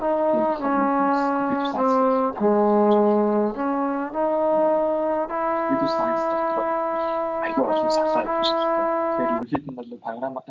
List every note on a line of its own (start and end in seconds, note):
0.00 0.59 D#4
0.59 1.75 C#4
1.75 2.33 C4
2.39 3.54 G#3
3.54 4.13 C#4
4.13 5.29 D#4
5.29 7.64 E4
7.66 8.24 D#4
8.24 9.42 E4